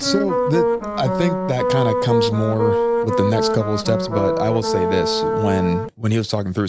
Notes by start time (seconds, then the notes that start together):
0.00 C#4
0.27 B3
0.51 A#3
0.80 G#3
1.04 F#3
1.55 B3
2.07 A#3
2.30 G#3
2.57 A#3
3.06 B3
3.31 A3
3.58 G#3
3.84 F#3
4.08 E3
4.61 A3